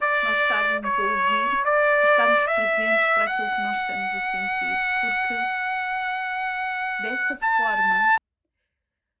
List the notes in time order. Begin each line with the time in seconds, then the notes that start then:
0.00 D5
0.83 C#5
1.64 D5
2.47 E5
3.27 F#5
7.41 A5